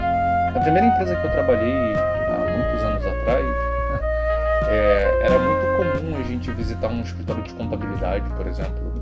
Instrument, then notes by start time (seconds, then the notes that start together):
flute
0.00 F5
0.53 F#5
1.03 D#5
3.00 C#5
4.00 D#5
5.02 C5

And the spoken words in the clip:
Na primeira empresa que eu trabalhei há muitos anos atrás, é, era muito comum a gente visitar um escritório de contabilidade, por exemplo.